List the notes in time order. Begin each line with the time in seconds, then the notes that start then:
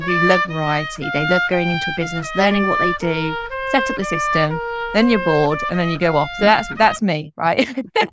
0.00 D5
0.48 D#5
1.01 F5
1.51 G5
2.00 F5
2.22 D#5
2.49 D5
3.00 A#4
3.50 C5
4.01 D5
4.49 A#4
4.98 C5
5.50 D5
5.72 D#5
6.00 F5
6.76 D#5